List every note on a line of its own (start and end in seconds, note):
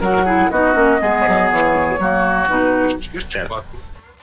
0.00 0.50 F#3
0.00 0.26 F#4
0.00 0.24 A#4
0.00 0.50 F#5
0.24 0.50 E4
0.24 0.49 G#4
0.50 0.74 B3
0.50 0.73 D#4
0.50 1.00 F#4
0.50 1.49 D#5
0.73 0.99 A#3
0.73 0.98 C#4
1.00 1.26 G#3
1.00 1.99 B3
1.00 1.99 G#4
1.27 1.51 F#3
1.50 1.99 E3
1.50 2.48 C#5
1.99 2.48 F#3
1.99 2.48 A#3
1.99 3.00 F#4
2.48 2.97 B2
2.48 2.98 D#4
2.48 2.97 B4